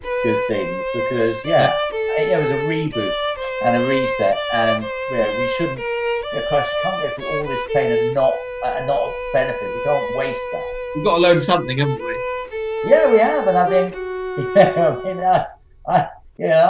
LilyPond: \new Staff \with { instrumentName = "violin" } { \time 4/4 \tempo 4 = 125 b'4 c''2 d''4 | a'2 d''4 c''4~ | c''4 d''4 c''2 | ais'4 d''2 cis''8 b'8 |
a'4 b'2.~ | b'1~ | b'8 a'8 b'4 a'2~ | a'8 g'8 fis'2. | }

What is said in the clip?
good things because yeah, yeah. it was a reboot and a reset, and yeah, we shouldn't you know, Christ, we can't go through all this pain and not uh, and not benefit. We can't waste that. We've got to learn something, haven't we? Yeah, we have, and I think, you know, I mean, I, I yeah,